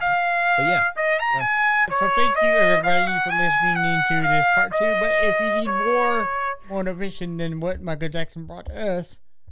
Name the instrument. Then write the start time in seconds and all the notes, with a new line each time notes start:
trumpet
0.00 F5
0.96 D#5
1.19 A#5
1.40 G#5
1.89 C#5
2.35 D#5
2.83 F5
3.06 F#5
3.30 G#5
3.75 F#5
4.22 F5
4.71 D#5
5.65 C#5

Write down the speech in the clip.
but yeah. So so thank you everybody for listening into this part two. But if you need more motivation than what Michael Jackson brought to us,